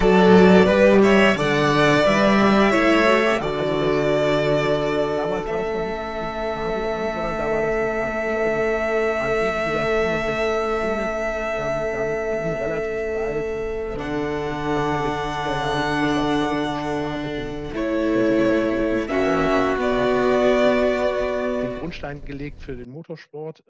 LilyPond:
<<
  \new Staff \with { instrumentName = "violin" } { \time 4/4 \tempo 4 = 88 d''4. e''8 fis''4 e''4~ | e''4 d''2. | e''1~ | e''1~ |
e''1~ | e''8 fis''2.~ fis''8~ | fis''2 cis''2 | e''4 d''2. | }
  \new Staff \with { instrumentName = "violin" } { \time 4/4 a'4 b'8 cis''8 d''2 | cis''4 a'2.~ | a'1~ | a'1~ |
a'1~ | a'1~ | a'1 | fis'1 | }
  \new Staff \with { instrumentName = "viola" } { \time 4/4 fis'4 g'4 a'4 b'8 g'8 | e'8 fis'16 g'16 fis'2. | cis'1~ | cis'1~ |
cis'1~ | cis'8 d'2.~ d'8~ | d'2 e'2 | cis'4 b2. | }
  \new Staff \with { instrumentName = "cello" } { \time 4/4 fis4 g4 d4 g4 | a4 d2. | a1~ | a1~ |
a1~ | a8 d2.~ d8~ | d2 a2 | ais4 b2. | }
>>